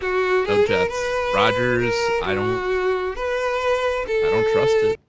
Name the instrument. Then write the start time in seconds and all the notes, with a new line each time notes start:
violin
0.01 F#4
0.45 G#4
0.66 A#4
0.88 B4
1.79 A#4
2.25 F#4
3.15 B4
4.07 A4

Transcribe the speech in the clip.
No Jets. Rodgers, I don't I don't trust it.